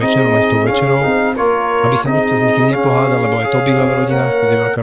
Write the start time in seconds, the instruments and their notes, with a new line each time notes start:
0.00 tuba C4, trombone D#4, horn G#4, trumpet D#5
0.66 trombone C#4, tuba C#4, trumpet F5
1.01 tuba C4, trombone D#4
1.35 tuba A#3, trombone F4, horn A#4, trumpet C#5
2.04 tuba C4, trombone D#4, horn G#4, trumpet D#5
2.71 trombone C#4, tuba C#4, trumpet F5
3.41 trombone G#4, horn C#5
3.78 tuba C4
4.08 tuba A#3, trombone A#4, trumpet F#5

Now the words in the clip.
večerom, aj s tou večerou, aby sa nikto s nikým nepohádal, lebo aj to býva v rodinách, keď je veľká